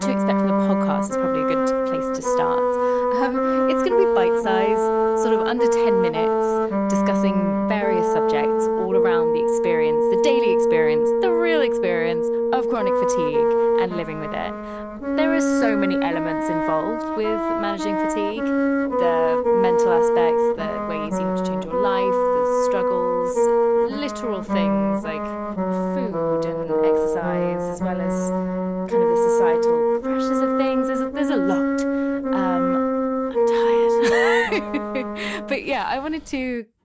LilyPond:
\new Staff \with { instrumentName = "bassoon" } { \time 4/4 \tempo 4 = 54 g4 c'4 b4 c'8 ais8 | a4 ais8 a8 g4 a4 | ais2.~ ais8 b8 | ais8 gis4 cis'4 dis'4 e'8 |
dis'8 cis'8 b8 ais4 gis8 fis8 b8~ | b4 ais8 gis8 g8 gis8 fis8 e8 | dis8 f8 fis4 ais4 c'4 | cis'4 c'4 ais4 gis4 | }